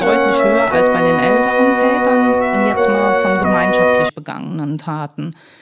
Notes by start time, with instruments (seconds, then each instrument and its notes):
0.00 tuba A#3, trombone C#4, horn C#5, trumpet F#5
0.38 trumpet E5
0.69 tuba B3, trombone F#4, horn B4, trumpet D#5
2.40 trumpet E5
2.74 tuba A#3, horn C#5, trumpet F#5
3.39 tuba B3, horn B4, trumpet D#5